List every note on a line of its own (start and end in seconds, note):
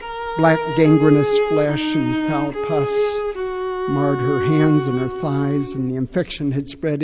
0.00 0.84 A#4
0.84 1.67 G#4
1.67 2.52 D#4
2.53 3.35 G#4
3.35 5.88 F#4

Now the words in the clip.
Black gangrenous flesh and foul pus marred her hands and her thighs, and the infection had spread